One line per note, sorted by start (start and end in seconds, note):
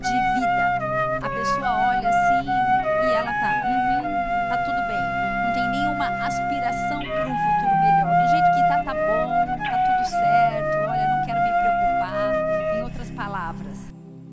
0.02 0.40 F#5
0.40 0.79 F5
0.79 1.20 D#5
1.22 1.62 C#5
1.62 2.02 F#5
2.02 2.43 F5
2.45 2.83 F#5
2.83 3.23 D#5
3.24 3.61 G#5
3.61 4.02 F#5
4.02 7.04 F5
7.06 7.26 D#5
7.26 7.65 G#5
7.65 8.04 G5
8.04 8.84 F5
8.86 9.26 D#5
9.26 9.45 F5
9.45 9.55 F#5
9.58 9.68 G#5
9.68 10.09 F#5
10.11 10.50 F5
10.50 10.87 D#5
10.87 11.27 F#5
11.27 12.07 F5
12.07 12.88 D#5